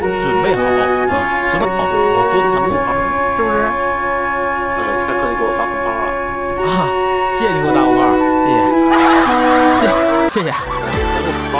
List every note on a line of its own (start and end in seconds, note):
0.00 0.55 F#3
0.00 1.07 F#4
0.00 0.54 A#4
0.00 0.54 A#5
0.55 1.08 B3
0.55 1.08 D#5
0.55 1.60 G#5
1.07 1.62 C#4
1.07 1.61 F4
1.07 7.65 C#5
1.60 1.89 F#3
1.60 2.71 F#4
1.60 2.67 A#5
1.91 2.14 G#3
2.14 2.41 A#3
2.42 2.69 F#3
2.70 6.56 C#4
2.70 6.57 F4
2.70 6.57 G#5
6.56 7.63 F#4
6.56 8.71 F#4
6.56 7.63 A#5
7.63 8.70 D#4
7.63 10.06 B4
7.63 8.17 F#5
8.18 8.70 A5
8.70 9.23 E4
8.70 9.25 E4
8.70 9.24 G#5
9.25 9.79 B3
9.25 9.79 D#4
9.25 9.79 F#5
9.79 10.29 C#4
9.79 10.29 E4
9.79 10.29 E5
10.06 10.29 A#4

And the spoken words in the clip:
准备好啊，准备好，然后多读，嗯是不是？呃，下课得给我发红包啊！啊，谢谢你给我打广告，谢谢，谢谢谢。